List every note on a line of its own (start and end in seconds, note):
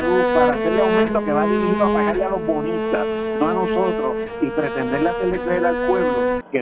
0.00 0.53 B3
0.53 1.07 A3
1.07 2.14 G#3
2.15 4.27 A3
4.27 5.34 A#3
5.35 6.41 B3